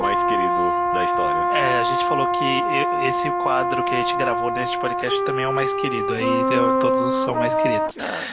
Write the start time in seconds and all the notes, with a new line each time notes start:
0.00 F4
5.06 G4
6.19 C4
7.34 D#4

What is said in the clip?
mais querido da história. É, a gente falou que esse quadro que a gente gravou neste podcast também é o mais querido. Aí eu- todos são mais queridos.